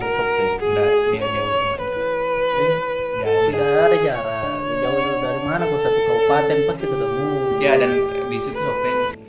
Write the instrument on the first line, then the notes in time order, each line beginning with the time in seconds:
violin
0.00 A#4
0.59 G#4
1.20 C#5
1.78 B4
3.24 A4
3.52 G#4
4.14 C#5
5.57 A4
6.80 G4
8.54 B4